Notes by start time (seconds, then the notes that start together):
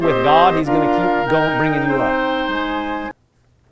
0.00 C4 G4 C5 D#5
0.63 D4 F4 A#4 F5
1.25 D#4 G5
1.88 C4 C5
2.47 G#3 G#5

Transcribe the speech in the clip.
with God, He's going to keep going, bringing you up.